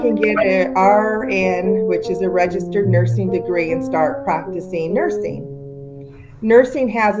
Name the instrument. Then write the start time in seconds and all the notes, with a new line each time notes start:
tuba
0.00 D4
0.42 C4
0.79 B3
1.19 C4
1.41 A#3
1.63 A3
2.03 A#3
2.45 F3
2.83 A#2
3.26 A#3
3.68 C4
4.08 C#4
4.44 F#3
4.88 G#3
5.29 C#3